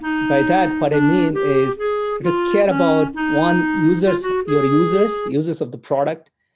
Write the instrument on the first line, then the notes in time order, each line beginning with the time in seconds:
clarinet
0.00 D#4
0.89 D4
1.32 G4
1.76 G#4
2.21 F4
2.66 C#4
3.14 D#4
4.04 F4
4.20 F#4
4.44 G#4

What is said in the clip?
By that, what I mean is to care about one, users, your users, users of the product,